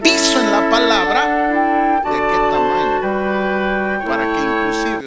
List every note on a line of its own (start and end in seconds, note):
0.00 1.00 C#4
0.00 1.01 E4
0.00 2.01 A4
0.00 1.00 E5
1.00 2.00 D4
1.00 1.49 D4
1.00 1.53 F#5
1.49 1.99 E4
1.49 2.03 G5
2.02 3.01 D3
2.02 4.01 F#4
2.02 2.52 D5
2.02 3.02 A5
2.52 3.00 C5
3.00 4.01 G3
3.00 3.99 B4
3.00 5.01 G5
3.99 5.01 A3
3.99 5.01 E4
3.99 4.99 C#5